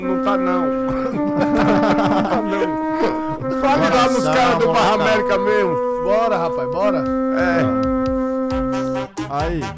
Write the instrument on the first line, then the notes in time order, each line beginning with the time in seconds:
bassoon
0.00 C4
1.14 D4
2.25 D#4
3.41 C4
4.54 B3
6.80 C4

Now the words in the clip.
não, tá não. não tá não. Fale lá nos caras do Barra. América mesmo. Bora, rapaz, bora. É. Aí,